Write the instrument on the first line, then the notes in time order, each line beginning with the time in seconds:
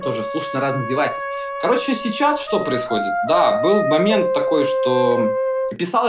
horn
0.00 C#5
2.46 D#5
2.88 F5
3.27 D#5
4.09 C5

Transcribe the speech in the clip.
тоже слушать на разных девайсах. Короче, сейчас что происходит? Да, был момент такой, что писал